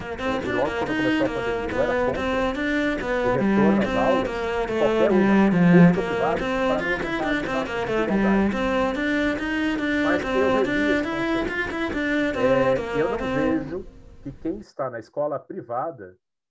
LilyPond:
\new Staff \with { instrumentName = "cello" } { \time 4/4 \tempo 4 = 141 ais8 c'8 d'8 ais8 dis'4 ais4 | b4 c'4 d'4 b4 | g4 c'4 ais4 a4 | g4 f4 ais4 c'4 |
f'8 e'8 d'8 c'8 ais8 a8 g4 | c'4 d'4 dis'4 d'4 | c'4 d'4 e'4 f'8 e'8 | d'4 c'4 ais4 c'4 | }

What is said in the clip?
É, e logo quando começou a pandemia, eu era contra o retorno às aulas de qualquer uma, pública ou privada, para não aumentar a desigualdade. Mas eu revi esse conceito. É, eu não vejo que quem está na escola privada